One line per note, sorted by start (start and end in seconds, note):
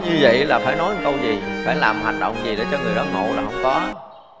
0.00 0.46 G3
0.00 0.92 D#4
0.00 0.46 D#5
0.06 0.45 A#4
0.45 0.92 G#3
0.45 0.91 C5
0.45 1.40 F5
0.92 1.15 A#3
0.92 1.39 D4
0.92 2.32 A#4
1.16 1.39 G#3
1.39 1.62 G3
1.39 2.54 D#4
1.39 2.32 G5
1.64 1.83 F3
1.83 2.29 D#3
2.30 2.54 G#3
2.30 2.55 C5
2.30 2.42 G#5
2.42 2.54 D#5
2.55 2.78 F#3
2.55 3.01 G#4
2.55 3.24 C#5
2.55 3.48 G#5
2.78 3.01 F3
3.01 3.25 F#3
3.01 3.47 C#4
3.25 3.45 G#3
3.25 3.48 C5
3.45 3.68 A#3
3.45 3.70 F#4
3.45 3.69 C#5
3.45 3.93 F#5
3.69 3.93 C4
3.69 3.93 D#4
3.69 3.92 D#5